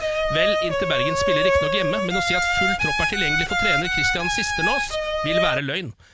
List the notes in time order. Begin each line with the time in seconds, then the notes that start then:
0.00 D#5
0.70 C#5
2.10 F5
2.78 G#5
3.12 F#5
3.49 F5
3.83 F#5
4.19 G#5
4.90 D#5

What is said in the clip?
Vel, Inter Bergen spiller riktignok hjemme, men å si at full tropp er tilgjengelig for trener Christian Sisternås, vil være løgn.